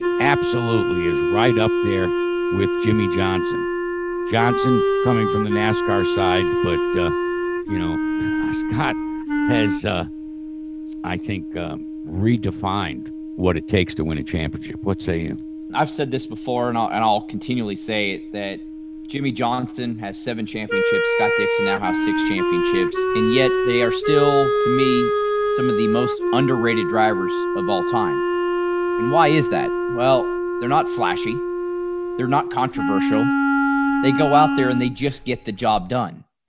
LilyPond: \new Staff \with { instrumentName = "clarinet" } { \time 4/4 \tempo 4 = 55 f'1 | g'4 f'2 dis'4~ | dis'8 d'8 dis'2.~ | dis'1~ |
dis'2. ais'4 | dis'8 f'8 fis'4 gis'2 | f'1~ | f'2 cis'2 | }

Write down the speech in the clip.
absolutely is right up there with Jimmie Johnson. Johnson coming from the NASCAR side, but uh, you know, Scott has, uh, I think, um, redefined what it takes to win a championship. What say you? I've said this before, and I'll, and I'll continually say it that Jimmie Johnson has seven championships. Scott Dixon now has six championships, and yet they are still, to me, some of the most underrated drivers of all time. And why is that? Well, they're not flashy, they're not controversial. They go out there and they just get the job done.